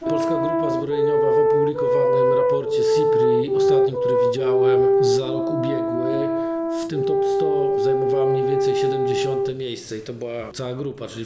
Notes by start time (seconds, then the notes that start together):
0.01 E4
0.89 A4
1.74 B4
2.62 A4
3.46 G4
3.92 B4
4.35 G4
5.21 E4
6.91 G4